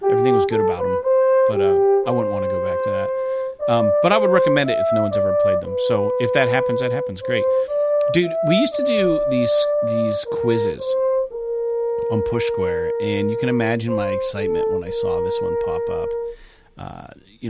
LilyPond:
\new Staff \with { instrumentName = "horn" } { \time 4/4 \tempo 4 = 117 g'4 a'8 b'8 c''4 g'4 | c''2. d''4 | c''4 e''4 d''4 b'4~ | b'2 c''4 d''4 |
e''4 d''2. | ais'4 c''4 ais'2~ | ais'2. c''4 | a'4 ais'2. | }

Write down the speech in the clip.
everything was good about them. But uh, I wouldn't want to go back to that. Um, but I would recommend it if no one's ever played them. So if that happens, that happens. Great, dude. We used to do these these quizzes on Push Square, and you can imagine my excitement when I saw this one pop up. Uh, you